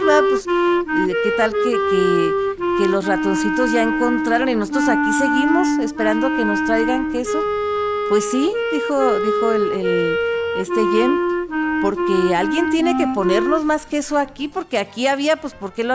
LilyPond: \new Staff \with { instrumentName = "clarinet" } { \time 4/4 \tempo 4 = 141 g'4 f'4 dis'8 ais'4 gis'8 | g'2 f'4 dis'4~ | dis'2. d'4~ | d'2 dis'2~ |
dis'4 gis'2. | ais'4 gis'2 ais'4~ | ais'4 f'2 dis'4 | f'4 dis'4 c'4 f'4 | }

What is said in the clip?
¿verdad? Pues, ¿qué tal que, que, que los ratoncitos ya encontraron y nosotros aquí seguimos esperando que nos traigan queso? Pues sí, dijo, dijo el, el este Yem, porque alguien tiene que ponernos más queso aquí, porque aquí había, pues ¿por qué lo